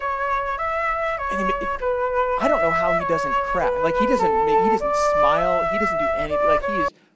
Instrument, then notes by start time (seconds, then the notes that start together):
flute
0.00 C#5
0.58 E5
1.18 C#5
1.80 B4
2.40 E5
2.99 C#5
3.59 B4
4.18 A4
4.79 D5
5.37 E5
6.29 D5
6.61 C#5